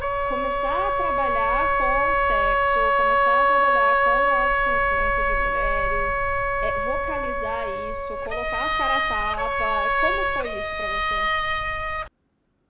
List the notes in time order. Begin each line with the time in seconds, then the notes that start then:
0.00 C#5
8.29 D#5
9.37 C#5
10.43 D#5